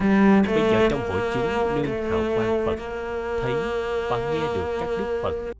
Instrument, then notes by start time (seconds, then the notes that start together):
cello
0.00 G3
0.46 A3
0.91 A#3
1.85 A3
2.77 A#3